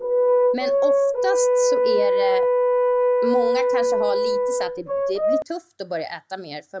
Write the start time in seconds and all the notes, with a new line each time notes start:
0.00 B4
0.58 C#5
1.14 B4
4.86 C#5
5.15 D#5